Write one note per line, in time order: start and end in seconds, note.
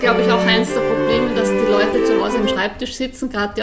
0.00 0.65 F#3
0.00 0.66 A3
0.00 0.66 A4
0.00 0.65 D5
0.65 1.30 D3
0.65 1.92 D4
0.65 0.97 G4
0.65 1.29 C5
0.97 1.29 F#4
1.29 1.62 G3
1.29 2.61 G4
1.29 1.93 B4
1.62 1.94 A3
1.92 2.26 C4
1.92 2.25 E4
1.92 2.26 A4
2.26 2.58 A3
2.26 2.60 C4
2.26 2.42 B4
2.42 2.58 C5